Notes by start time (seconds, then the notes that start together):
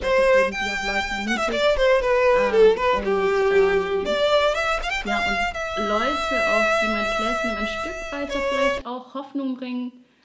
0.02 C5
0.51 G5
1.27 F#5
1.37 E5
1.51 D5
1.76 C5
2.01 B4
2.51 A4
2.76 B4
3.04 G4
4.05 D5
4.54 E5
4.82 F5
4.90 G5
5.06 F5
5.53 E5
8.29 C#5